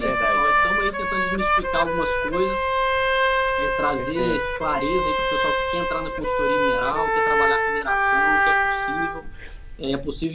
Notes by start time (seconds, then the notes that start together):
0.00 D5
0.92 C#5
1.38 D5
1.63 C5
1.85 B4
2.31 C5
4.14 B4
4.59 C5
6.23 B4
6.94 A4
7.85 G4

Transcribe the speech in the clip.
verdade, pessoal. Estamos aí tentando desmistificar algumas coisas, é, trazer Perfeito. clareza aí para o pessoal que quer entrar na consultoria mineral, quer trabalhar com mineração, que é possível, é possível